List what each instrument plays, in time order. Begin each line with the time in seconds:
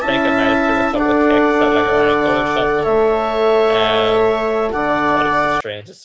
0.00 bassoon C#4, horn E4, viola E5, clarinet A5
0.92 bassoon D4, horn A4, viola D5, clarinet F#5
1.89 bassoon D3
2.82 bassoon A3, viola C#5, clarinet E5
4.71 bassoon D3, viola D5, clarinet F#5